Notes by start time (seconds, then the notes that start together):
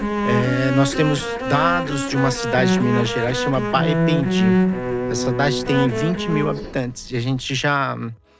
0.00 G#3
0.44 C#4
0.94 C4
1.18 A#3
1.40 C4
1.88 C#4
2.13 B3
2.35 A#3
2.58 F#3
2.81 G#3
3.05 A#3
3.30 B3
3.54 G#3
3.75 E3
4.25 F#3
4.72 B2
5.65 B3
5.90 A3
6.16 G#3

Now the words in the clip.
é, nós temos dados de uma cidade de Minas Gerais que chama Baependi. Essa cidade tem 20 mil habitantes e a gente já